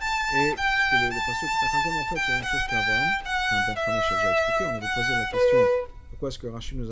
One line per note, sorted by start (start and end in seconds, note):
0.00 0.53 A5
0.57 1.10 G5
1.10 2.15 A5
2.15 2.41 G5
2.43 2.68 F#5
2.68 3.21 G5
3.25 3.75 F#5
3.75 4.81 E5
4.81 5.32 F#5
5.32 5.86 B4